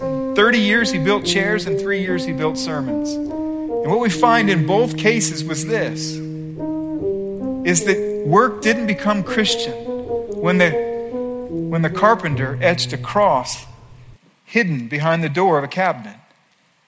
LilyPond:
\new Staff \with { instrumentName = "tuba" } { \time 4/4 \tempo 4 = 146 c'4 b4 c'4 f4 | g4 c'2 d'4 | dis'4 ais4 dis2~ | dis1 |
dis'4 g4 c'4 gis4~ | gis4 cis'4. b8 ais4 | b8 ais8 gis4 ais4 b4 | e4 fis4 b,2 | }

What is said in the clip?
In 30 years he built chairs, and three years he built sermons. And what we find in both cases was this is that work didn't become Christian when the, when the carpenter etched a cross hidden behind the door of a cabinet.